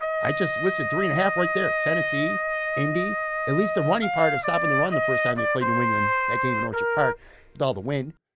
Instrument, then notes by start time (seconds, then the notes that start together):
trumpet
0.00 D#5
4.01 F5
4.42 D5
4.91 D#5
5.36 D5
5.61 C5
6.72 A#4